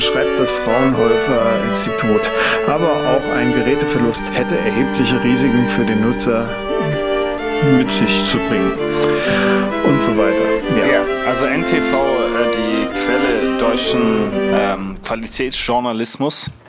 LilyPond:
<<
  \new Staff \with { instrumentName = "violin" } { \time 4/4 \tempo 4 = 130 d''4. e''8 fis''4 e''4~ | e''2 fis''2~ | fis''4 g''2.~ | g''2 d''2 |
f''4 e''2 d''4~ | d''4 e''4 c''4 d''4 | e''4 f''4 d''4. dis''8 | f''4 dis''2 d''4 | }
  \new Staff \with { instrumentName = "violin" } { \time 4/4 a'4 b'8 cis''8 d''2 | cis''2 d''4 a'4~ | a'4 ais'2.~ | ais'2~ ais'8 a'8 g'4 |
a'4 ais'4 a'8 g'8 f'4 | g'4 b'4 a'4 g'4~ | g'4 f'2. | g'2 fis'4 g'4 | }
  \new Staff \with { instrumentName = "viola" } { \time 4/4 fis'4. g'8 a'4 b'4 | a'2. d'4~ | d'1~ | d'2 g'4 d'4~ |
d'2 cis'4 a4 | b4 e'2 d'4 | c'2 ais4. c'8 | d'4 c'8 b8 a4 b4 | }
  \new Staff \with { instrumentName = "cello" } { \time 4/4 d'8 cis'8 b4 a4 g4 | a2 d4 d'4 | d4 g2.~ | g2~ g8 a8 ais4 |
a4 g4 a4 d4 | g4 gis4 a4 b4 | c'4 a4 ais2 | b4 c'4 c4 g4 | }
>>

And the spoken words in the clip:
schreibt das Fraunhofer Institut. Aber auch ein Geräteverlust hätte erhebliche Risiken für den Nutzer mit sich zu bringen und so weiter. Ja, ja also NTV, äh, die Quelle deutschen ähm, Qualitätsjournalismus